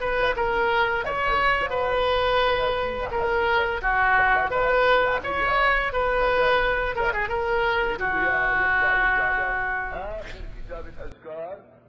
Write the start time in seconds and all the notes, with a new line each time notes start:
0.00 B4
0.36 A#4
1.05 C#5
1.69 B4
3.11 A#4
3.82 F#4
4.50 B4
5.23 C#5
5.92 B4
6.95 A#4
7.13 G#4
7.28 A#4
7.99 F#4